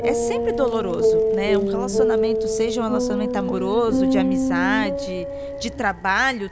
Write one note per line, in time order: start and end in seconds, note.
0.00 0.97 A#3
0.98 1.46 A3
1.46 1.92 G3
1.92 2.88 A3
2.88 3.84 B3
3.89 4.81 C4
4.81 5.78 C#4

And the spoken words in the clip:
é sempre doloroso, né? Um relacionamento, seja um relacionamento amoroso, de amizade, de trabalho